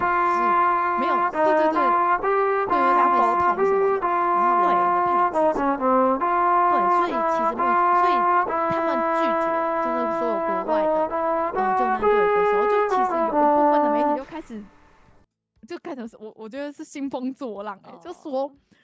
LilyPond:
\new Staff \with { instrumentName = "trombone" } { \time 4/4 \tempo 4 = 135 f'2. dis'4 | f'4 g'4 f'2 | g'4 f'2. | dis'8 cis'8 c'4 f'2 |
e'4 f'2 e'4~ | e'1 | dis'4 e'4 fis'4 gis'4~ | gis'4 fis'8 e'8 d'2 | }